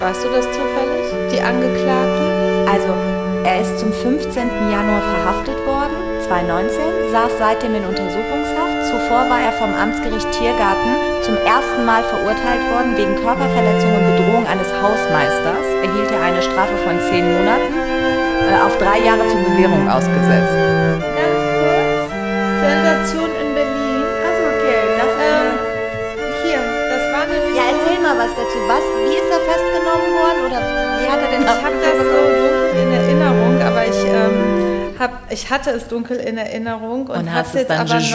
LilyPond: <<
  \new Staff \with { instrumentName = "violin" } { \time 4/4 \tempo 4 = 55 d''1 | e''4 cis''2~ cis''16 f''8.~ | f''4~ f''16 a''4 g''4.~ g''16~ | g''16 f''4 g''4 e''4 f''8.~ |
f''16 g''4 a''4 g''4 f''8.~ | f''16 g''4 e''2~ e''8. | f''4 ais''2 a''4 | g''8 f''8 e''4 d''2 | }
  \new Staff \with { instrumentName = "violin" } { \time 4/4 b'4 a'2. | b'4 a'2.~ | a'4~ a'16 d''2 c''8.~ | c''4~ c''16 d''4 c''4. b'16~ |
b'16 c''2 cis''4 d''8.~ | d''16 e''4 cis''2~ cis''8. | d''2 c''2 | d''4 c''2 b'4 | }
  \new Staff \with { instrumentName = "viola" } { \time 4/4 fis'1 | e'2.~ e'16 d'8.~ | d'4~ d'16 f'2 e'8.~ | e'16 a'4 g'2 f'8.~ |
f'16 e'4 f'4 g'4 a'8.~ | a'16 ais'4 a'2~ a'8.~ | a'4 f'4 g'4 f'4 | d'4 g'4 gis'4 g'8 f'8 | }
  \new Staff \with { instrumentName = "cello" } { \time 4/4 b4 fis2. | gis4 a2~ a16 d'8.~ | d'2~ d'16 ais4 c'8.~ | c'16 f4 b4 c'4 d'8.~ |
d'16 c'8 ais8 a8 g8 f8 e8 d8.~ | d16 g4 a2~ a8. | d'2 e'4 f'4 | b4 c'4 f4 g4 | }
>>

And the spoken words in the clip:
Weißt du das zufällig? Die Angeklagten? Also er ist zum 15. Januar verhaftet worden, 2019, saß seitdem in Untersuchungshaft. Zuvor war er vom Amtsgericht Tiergarten zum ersten Mal verurteilt worden wegen Körperverletzung und Bedrohung eines Hausmeisters. Erhielt er eine Strafe von zehn Monaten, auf drei Jahre zur Bewährung ausgesetzt. Ganz kurz. Sensation in Berlin. Also okay, das ist Ähm, hier, das war nämlich Ja, so. erzähl mal was dazu. Was, wie ist er festgenommen worden oder wie hat er den Ich habe das bekommen? so dunkel in Erinnerung, aber ich, ähm, hab, ich hatte es dunkel in Erinnerung und, Und hast es jetzt dann aber noch